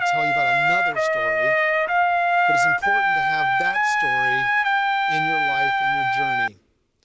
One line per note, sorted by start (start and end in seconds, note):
0.00 0.92 F5
0.95 1.87 D#5
1.88 2.80 F5
2.81 3.73 G5
3.73 4.64 G#5
4.64 6.48 G5